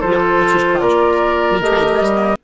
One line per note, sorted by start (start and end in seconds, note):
0.00 0.81 F3
0.00 1.60 F4
0.00 0.79 A4
0.00 0.80 C5
0.80 1.60 A#3
0.80 2.36 A#4
0.80 1.59 D5
1.60 2.00 A3
1.60 2.36 G4
1.60 2.36 D#5
2.00 2.36 G3